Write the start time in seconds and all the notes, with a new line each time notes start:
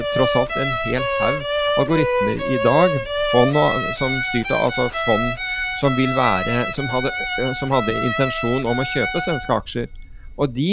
0.00 D5
0.48 E5
0.96 C#5
1.40 D5
1.89 B4
2.38 C#5
3.05 D5
3.52 E5
3.97 F#5
4.44 G5
4.68 F#5
4.93 E5
5.36 F#5
5.83 E5
6.76 F#5
7.71 E5
8.66 F#5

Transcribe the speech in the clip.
er tross alt en hel haug algoritmer i dag, fond som styrte, altså fond som vil være som hadde, som hadde, intensjon om å kjøpe svenske aksjer. Og de